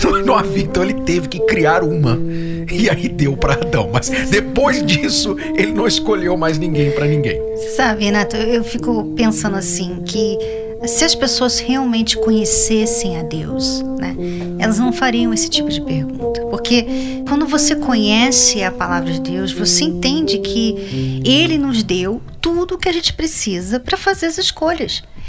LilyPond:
\new Staff \with { instrumentName = "tuba" } { \time 4/4 \tempo 4 = 89 g4 c'4 a4 e4 | f4 ais4 c'4 d'4 | dis'2 a2 | ais4 dis4 f4 a4 |
ais2 a4 ais4 | c'4 f4 f'8 e'8 d'8 c'8 | ais4 c'4 d'8 c'8 b4 | c'4 f4 g4 c4 | }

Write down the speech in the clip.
não havia, então ele teve que criar uma. E aí deu para Adão, mas depois disso ele não escolheu mais ninguém para ninguém. Sabe, Renato, eu fico pensando assim que se as pessoas realmente conhecessem a Deus, né, elas não fariam esse tipo de pergunta. Porque quando você conhece a palavra de Deus, você entende que Ele nos deu tudo o que a gente precisa para fazer as escolhas.